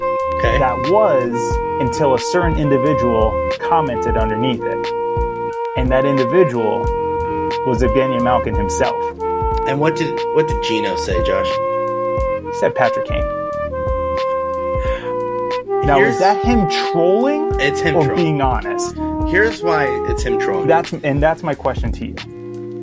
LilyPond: \new Staff \with { instrumentName = "saxophone" } { \time 4/4 \tempo 4 = 92 c''2 ais'2 | c''4. ais'8 a'4 ais'4~ | ais'4 c''4 ais'2 | c''4 ais'4 a'4 ais'4~ |
ais'4 c''2 ais'8 c''8 | d''4 c''2 b'4 | g'1~ | g'8 f'8 dis'4 gis'4 g'4 | }